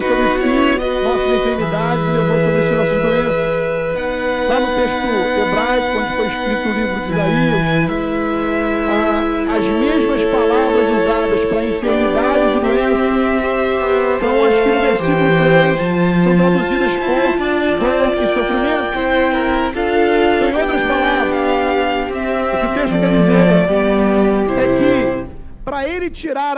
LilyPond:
<<
  \new Staff \with { instrumentName = "violin" } { \time 4/4 \tempo 4 = 76 b'8 cis''8 dis''4 e''2~ | e''4 fis''2.~ | fis''4 gis''4 e''2 | cis''2. d''4 |
e''2 f''4 g''4 | a''2. g''4~ | g''4 f''4 g''4 f''4 | e''4 d''2 c''4 | }
  \new Staff \with { instrumentName = "violin" } { \time 4/4 fis'4 b'2.~ | b'1~ | b'1 | a'2. g'4~ |
g'4 c''2.~ | c''2 d''2 | c''8 ais'8 a'4 g'2~ | g'4 a'4 g'2 | }
  \new Staff \with { instrumentName = "viola" } { \time 4/4 dis'8 e'8 fis'4 gis'2~ | gis'4 dis'2.~ | dis'4 e'2.~ | e'2. d'4 |
c'4 g'4 a'4 g'4 | f'1 | e'4 f'4 d'2 | c'4. b16 a16 b4 e'4 | }
  \new Staff \with { instrumentName = "cello" } { \time 4/4 b2 e2~ | e4 b2.~ | b4 e4 gis2 | a2. b4 |
c'4. b8 a4 e4 | f4 f'8 e'8 d'8 c'8 ais4 | c'4 d'4 b2 | c'4 f4 g4 c4 | }
>>